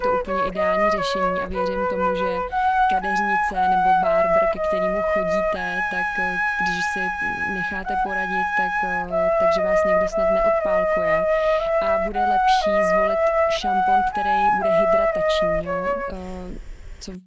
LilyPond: \new Staff \with { instrumentName = "flute" } { \time 4/4 \tempo 4 = 119 b'8 cis''8 dis''4 cis''4 b'4~ | b'4 fis''4 gis''4 fis''4 | e''4 dis''2 gis''4~ | gis''2.~ gis''8 fis''8 |
gis''2 e''4 dis''4 | e''4 dis''2 e''4 | fis''4 dis''4 e''4 fis''4 | gis''4 e''4 dis''4 cis''4 | }